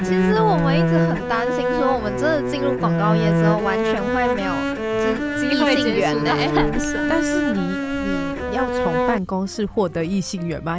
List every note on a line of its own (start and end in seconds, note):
0.00 0.35 F#3
0.35 1.15 E3
1.19 1.98 B3
1.98 2.78 B2
2.79 3.59 E3
3.59 3.97 A3
3.97 4.37 B3
4.39 4.76 C#4
4.76 5.16 A3
5.17 5.93 D4
5.93 6.73 D3
6.76 7.55 D4
7.55 8.35 C#4
8.39 9.18 B3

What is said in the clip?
其实我们一直很担心，说我们真的进入广告业之后，完全会没有就是机会接触到缘欸男生。但是你你要从办公室获得异性缘吗？